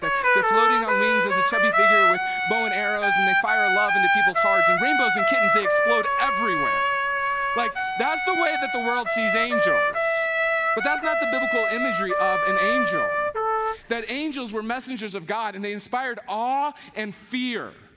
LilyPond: \new Staff \with { instrumentName = "trumpet" } { \time 4/4 \tempo 4 = 139 cis''8 b'8 a'4 b'4 cis''8 d''8 | e''4 fis''2 g''4 | fis''4 g''4 e''4 fis''4 | e''4 d''4 cis''2~ |
cis''2 fis''2~ | fis''4 e''4 d''4 e''4~ | e''4 fis''8 e''2~ e''8 | d''2. a'4 | }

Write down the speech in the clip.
They're, they're floating on wings as a chubby figure with bow and arrows, and they fire love into people's hearts. And rainbows and kittens, they explode everywhere. Like, that's the way that the world sees angels. But that's not the biblical imagery of an angel. That angels were messengers of God and they inspired awe and fear.